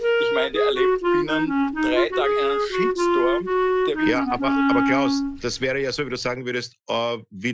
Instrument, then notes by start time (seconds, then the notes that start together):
clarinet
0.00 A#4
0.53 G#4
0.73 F#4
1.01 F4
1.24 D#4
1.45 C#4
1.72 D#4
1.93 F4
2.10 F#4
2.20 G#4
2.69 F#4
2.94 F4
3.42 F#4
3.91 D#4
4.12 C#4
4.24 B3
4.38 C#4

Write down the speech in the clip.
Ich meine, der erlebt binnen drei Tagen einen Shitstorm. Der ja, aber, aber Klaus, das wäre ja so, wie du sagen würdest, uh, wie